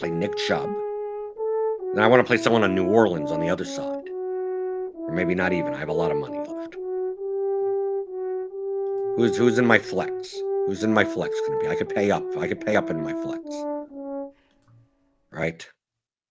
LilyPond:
\new Staff \with { instrumentName = "horn" } { \time 4/4 \tempo 4 = 134 gis'2. a'4 | fis'4 e'2 d'4 | cis'4 fis'2 e'4 | d'4 a'4 d'8 e'8 fis'4 |
g'2 fis'4 g'4~ | g'2 fis'4 g'4 | e'4 a'4. g'8 fis'4 | e'2 d'4 cis'4 | }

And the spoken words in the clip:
play Nick Chubb. Then I want to play someone on New Orleans on the other side. Or maybe not even. I have a lot of money left. Who's who's in my flex? Who's in my flex going to be? I could pay up. I could pay up in my flex. Right?